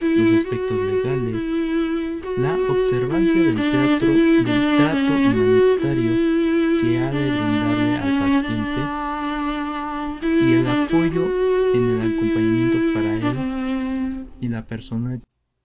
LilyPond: \new Staff \with { instrumentName = "viola" } { \time 4/4 \tempo 4 = 135 e'4 fis'2 e'4~ | e'4 fis'2 e'4 | d'4 e'4 d'4 cis'4 | fis'4 e'2. |
d'2 cis'4 d'4~ | d'2. e'4 | d'8 e'8 fis'2 e'4~ | e'4.~ e'16 d'16 c'2 | }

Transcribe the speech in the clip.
los aspectos legales, la observancia del teatro del trato humanitario que ha de brindarle al paciente y el apoyo en el acompañamiento para él y la persona